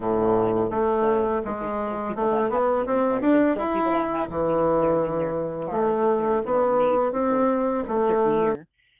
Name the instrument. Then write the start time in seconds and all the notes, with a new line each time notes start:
bassoon
0.00 A2
0.70 A3
1.44 G#3
2.15 A3
2.49 B3
2.86 C4
3.21 D4
3.57 E4
4.29 E3
5.70 A3
6.45 B3
7.12 C4
7.88 A3